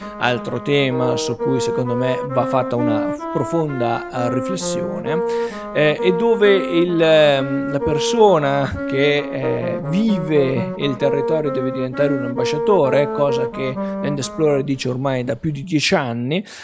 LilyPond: \new Staff \with { instrumentName = "bassoon" } { \time 4/4 \tempo 4 = 131 gis2 dis4 ais4 | b4 c'4 d'4 e'4 | f'4 c'4 f4 ais4 | gis4 ais4 c'4 gis4 |
cis'4 ais4 gis4 cis'4 | cis8 dis8 f8 cis8 fis8 f8 fis8 gis8 | ais4 c'4 cis'4 ais4 | a4 ais8 gis8 g4 gis4 | }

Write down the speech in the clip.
altro tema su cui secondo me va fatta una profonda uh, riflessione, eh, e dove il, eh, la persona che eh, vive il territorio deve diventare un ambasciatore, cosa che Land Explorer dice ormai da più di dieci anni,